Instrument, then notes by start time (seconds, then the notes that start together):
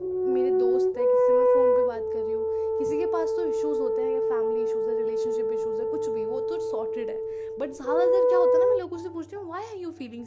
horn
0.00 F#4
0.94 B4
1.92 A4
7.84 B4